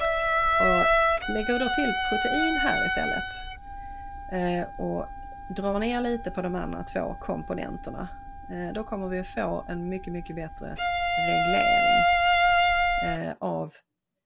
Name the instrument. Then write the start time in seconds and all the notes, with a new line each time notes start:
violin
0.00 E5
1.21 F#5
3.56 G5
10.77 F5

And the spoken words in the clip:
Och lägger vi då till protein här istället eh, och drar ner lite på de andra två komponenterna, eh, då kommer vi att få en mycket, mycket bättre reglering eh, av